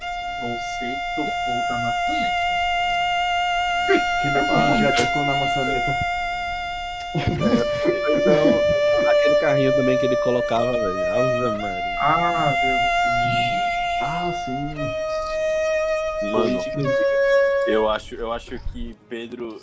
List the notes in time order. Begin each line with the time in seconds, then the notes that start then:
0.00 F5
7.39 D5
10.56 D#5
11.58 F5
14.76 D#5
16.84 C#5